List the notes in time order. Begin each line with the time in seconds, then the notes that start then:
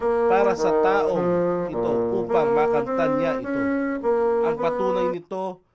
0.00 A#3
0.56 D#3
1.13 F3
1.71 A#2
2.28 A#3
2.85 C4
3.42 C#4
4.02 A#3
4.56 B3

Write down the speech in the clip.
para sa taong ito upang makamtan niya ito. Ang patunay nito